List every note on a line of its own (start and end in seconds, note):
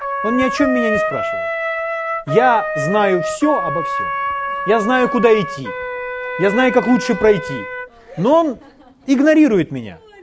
0.00 0.57 C#5
0.57 1.11 D#5
1.11 2.24 E5
2.27 3.40 D#5
3.40 5.64 C#5
5.64 7.90 B4